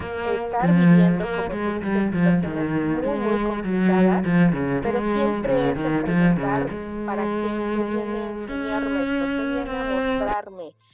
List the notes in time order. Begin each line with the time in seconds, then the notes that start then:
0.00 A#3
0.61 F3
1.20 A#3
1.51 G#3
1.82 G3
2.12 F3
2.44 D#3
3.03 G#3
3.63 F#3
4.24 F3
4.52 C#3
4.84 G#3
5.45 C#3
5.75 D#3
6.07 F3
6.36 C#3
6.70 G#3
8.47 C#4
9.66 C4